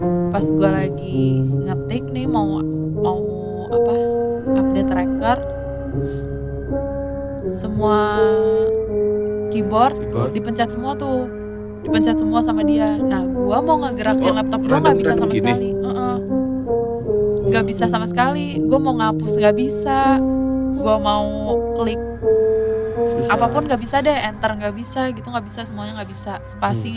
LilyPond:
\new Staff \with { instrumentName = "tuba" } { \time 4/4 \tempo 4 = 81 f8 dis8 cis8 c8 cis4 dis4 | gis4 ais4 c'4 cis'4 | cis4 cis'4 fis8 gis8 a4 | gis1 |
dis'4 d'8 c'8 b4 c'4 | g2 c'8 ais8 gis8 g8 | f4 dis4 gis4 c'4 | cis'4 ais4 a4 ais4 | }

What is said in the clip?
pas gue lagi ngetik nih mau mau apa update tracker semua keyboard, Keyboard. dipencet semua tuh dipencet semua sama dia. Nah gua mau ngegerakin Oh, laptop random- nggak bisa sama gini? sekali. Heeh. Nggak bisa sama sekali. Gue mau ngapus nggak bisa. Gua mau klik Susah. apa pun nggak bisa deh enter nggak bisa gitu nggak bisa semuanya nggak bisa spasi